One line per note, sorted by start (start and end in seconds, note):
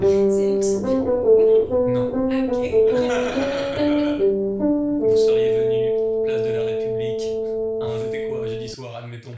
0.00 0.82 G3
0.83 1.04 C4
1.05 1.23 B3
1.23 1.65 A3
1.70 2.11 B3
2.12 2.48 C4
2.48 2.69 B3
2.70 2.91 A3
2.91 3.32 B3
3.34 3.76 C#4
3.76 4.18 D4
4.18 4.59 G3
4.59 4.99 D4
4.99 8.74 A3